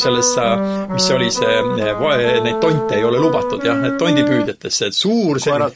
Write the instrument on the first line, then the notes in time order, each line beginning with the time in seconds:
bassoon
0.00 B3
0.43 G3
0.88 F#3
1.34 B3
1.79 G#3
2.22 A3
3.14 B3
3.56 C#4
4.03 D4